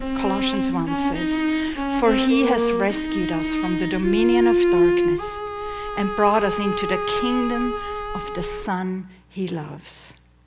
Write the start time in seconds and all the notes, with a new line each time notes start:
0.00 C4
0.87 C#4
1.14 D#4
1.75 C#4
2.04 C4
2.29 A#3
2.89 D#4
4.03 F4
5.18 G#4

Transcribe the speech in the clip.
Colossians 1 says, For he has rescued us from the dominion of darkness and brought us into the kingdom of the Son he loves.